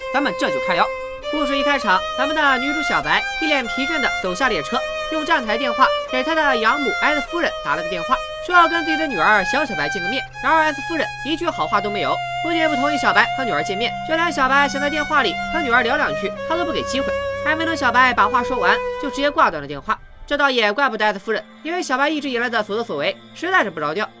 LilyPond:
\new Staff \with { instrumentName = "violin" } { \time 4/4 \tempo 4 = 99 c''2 d''4 dis''4 | f''4 g''4 f''4 dis''4~ | dis''4 d''4 dis''4 f''4 | dis''2 g''4 gis''4 |
g''4 gis''2 f''4~ | f''1 | fis''4 f''4 dis''4 cis''4~ | cis''2 b'2 | }